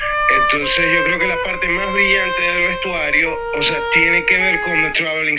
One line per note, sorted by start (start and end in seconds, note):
0.00 0.58 D5
0.61 1.18 C5
1.18 1.46 B4
1.46 3.21 C5
3.24 4.38 A#4
4.38 4.95 G#4